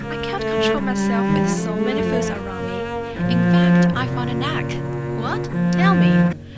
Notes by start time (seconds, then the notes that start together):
0.01 A#3
0.38 A3
0.79 G3
1.56 A3
2.35 A#3
3.18 F3
3.92 A#2
5.52 F3